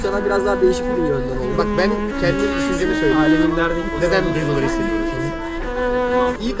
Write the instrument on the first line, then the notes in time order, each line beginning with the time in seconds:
cello
0.01 B3
1.41 G#3
2.10 C#4
2.81 D#4
3.49 E4
5.64 B3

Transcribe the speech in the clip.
sefer biraz daha değişik bir yönden oldu. Bak ben kendi düşüncemi söyleyeyim. Alemin Hitler. Neden duyguları hissediyoruz? İlk